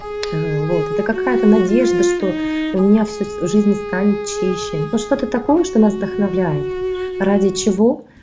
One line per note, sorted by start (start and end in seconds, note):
0.00 1.11 G#4
1.12 1.68 F#4
1.68 2.19 F4
2.19 2.75 D#4
2.77 5.55 G#4
5.57 7.78 F#4